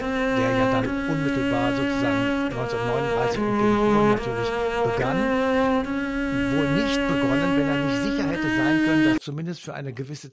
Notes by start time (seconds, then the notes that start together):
0.00 C4
0.84 C#4
2.51 A#3
3.35 G#3
4.17 A#3
5.02 C4
5.84 C#4
8.34 D#4